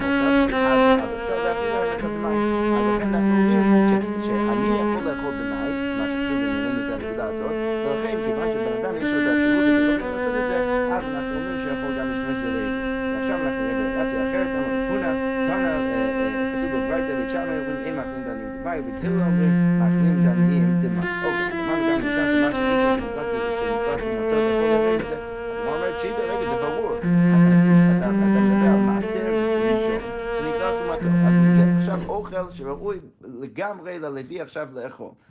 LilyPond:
\new Staff \with { instrumentName = "cello" } { \time 4/4 \tempo 4 = 60 cis'8 c'8 ais4 gis4 g4 | gis4 cis'2 a4~ | a4 d'4 b4 c'4~ | c'1~ |
c'2. f4~ | f4 f'8 e'8 d'8 c'8 ais4 | a4 ais2 f4 | g4 a4 ais4 f4 | }